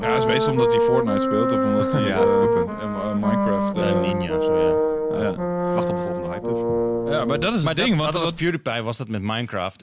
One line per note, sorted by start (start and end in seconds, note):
0.00 0.54 A3
0.54 1.05 A#3
1.05 2.12 C4
2.15 2.65 A#3
2.65 3.19 G#3
3.21 3.73 G3
3.73 4.27 F3
4.27 5.34 D#3
5.36 6.40 F3
6.40 7.48 A#2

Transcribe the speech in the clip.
Ja, het is meestal omdat hij Fortnite speelt of omdat hij Ja, eh, goed punt. eh, eh, Minecraft. Ja, eh, Ninja of zo, ja. ja. Wacht op de volgende hype dus. ja, maar dat is Maar het dat, ding. Want dat was PewDiePie was dat met Minecraft.